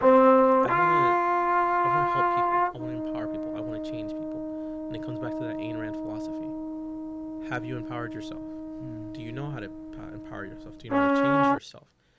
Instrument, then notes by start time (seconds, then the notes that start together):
trombone
0.01 C4
0.68 F4
2.72 D#4
10.90 C#4